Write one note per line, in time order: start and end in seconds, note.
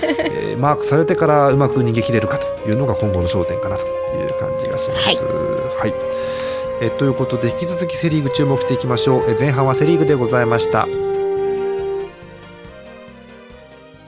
0.00 0.65 A#4
0.65 1.94 G#4
1.94 2.58 C#5
2.59 8.23 C5
8.23 8.86 B4
8.86 9.50 A4
9.51 10.15 G4
10.19 10.82 A4
10.82 12.11 G4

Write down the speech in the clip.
えーマークされてからうまく逃げ切れるかというのが今後の焦点かなという感じがします。はいえということで引き続きセ・リーグ注目していきましょう。え前半はセ・リーグでございました。